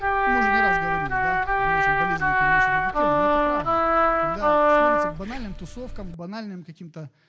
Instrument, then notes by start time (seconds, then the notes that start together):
oboe
0.00 G4
1.09 F#4
1.46 G4
2.19 F#4
2.93 D4
3.64 E4
4.41 D4